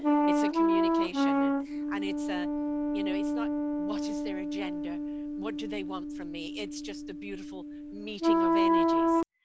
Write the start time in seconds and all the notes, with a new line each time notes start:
0.00 D4
0.51 E4
1.10 C#4
1.62 D4
8.18 E4